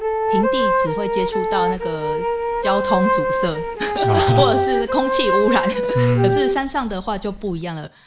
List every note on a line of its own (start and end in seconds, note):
0.00 0.42 A4
0.42 0.86 C5
0.86 1.30 A#4
1.31 1.75 A4
1.79 2.62 A#4
2.62 3.51 C5
3.53 3.75 A#4
3.75 3.97 G#4
3.97 4.85 G4
4.87 5.73 C5
5.73 6.16 B4
6.16 6.60 G4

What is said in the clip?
平地只会接触到那个交通阻塞，啊、或者是空气污染。嗯、可是山上的话就不一样了，